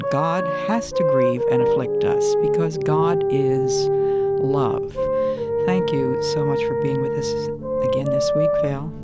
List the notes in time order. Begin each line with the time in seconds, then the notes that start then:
0.00 C#5
0.91 C5
1.37 A#4
1.81 G#4
2.72 G4
4.94 C5
5.36 A#4
7.61 C5
8.03 D5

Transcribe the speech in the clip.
God has to grieve and afflict us because God is love. Thank you so much for being with us again this week, Val.